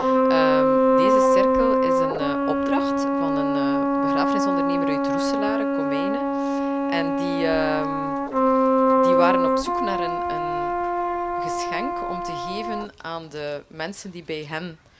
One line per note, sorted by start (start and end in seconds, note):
0.00 2.14 C4
2.15 8.31 C#4
8.31 9.64 C4
9.64 12.85 F4